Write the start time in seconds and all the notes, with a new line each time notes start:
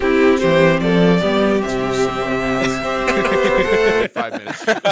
0.00 C4 E4 G4
0.39 E3 G4 C5
0.80 F3 A4 D5
1.21 G3 B3 G4
1.60 C3 C4 E5
2.83 C4 G4 C5
3.23 B3
3.62 A3 A4 F#5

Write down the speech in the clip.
Chidi in the Good Place looking at two similar hats and spending 45 minutes